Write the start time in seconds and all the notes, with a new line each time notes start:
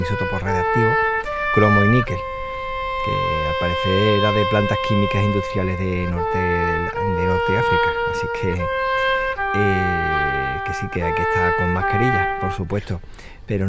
0.00 B4
0.45 A4
1.24 D5
2.06 C5
6.15 A4
6.94 A#4
8.58 C5
9.36 G4
11.00 A4
11.79 G4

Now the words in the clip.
isótopo radiactivo, cromo y níquel, que al parecer era de plantas químicas industriales de norte de, norte África, así que eh, que sí que hay que estar con mascarilla, por supuesto, pero